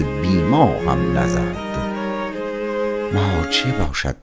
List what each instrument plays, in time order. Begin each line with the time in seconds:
0.00 cello G#3, viola D#4, violin G#4 C5
0.77 cello F3, viola F4, violin C#5
1.52 cello G3, viola D#4, violin A#4 D#5
1.94 violin C#5
2.32 cello G#3, violin G#4 C5
3.11 cello C#4, viola C#4, violin F5
3.50 viola D#4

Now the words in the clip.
بی ما هم نزد. ما چه باشد